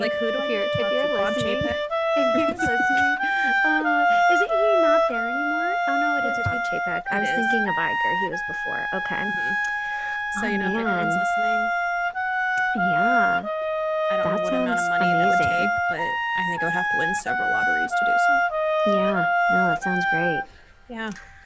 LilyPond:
\new Staff \with { instrumentName = "clarinet" } { \time 4/4 \tempo 4 = 94 d''2. e''4 | fis''4 g''4 f''4 e''4 | f''2. g''4 | ais''4 gis''2.~ |
gis''4 f''2 fis''4 | f''4 dis''2 f''4~ | f''4 ais''4 gis''4 fis''4 | f''4 dis''4 f''4 g''4 | }